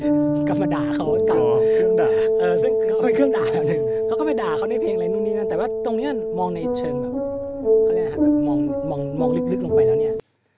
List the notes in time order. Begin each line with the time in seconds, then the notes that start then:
0.00 D4
1.04 A3
6.61 B3
7.12 C#4
7.63 A3
8.17 D4
8.66 C#4
9.17 B3
9.68 A3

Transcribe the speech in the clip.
ก็มาด่าเขากลับอ๋อเครื่องด่าเออซึ่งก็เป็นเครื่องด่าแบบนึงเขาก็ไปด่าเขาในเพลงอะไรนู่นนี่นั่นแต่ว่าตรงเนี้ยมองในเชิงแบบเขาเรียกนะครับแบบมองมองมองลึกๆลงไปแล้วเนี่ย